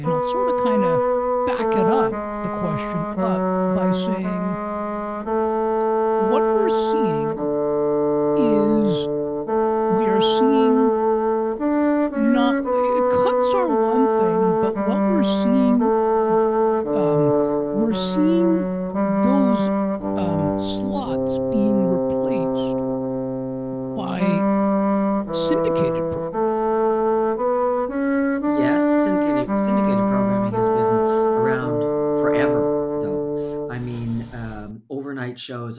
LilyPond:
\new Staff \with { instrumentName = "bassoon" } { \time 4/4 \tempo 4 = 57 b4. a8 gis4 fis4 | gis4 a2 d4~ | d4 a2 d'8 cis'8 | b4 a4 g4 a4 |
d4 fis4 g4 g,4 | c2. g4 | e4 a4 b8 cis'8 d'4 | g4 a4 d2 | }